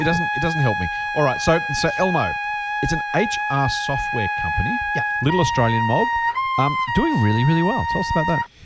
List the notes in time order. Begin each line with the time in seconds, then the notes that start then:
0.00 G#5
5.28 A#5
6.34 C6
6.87 A#5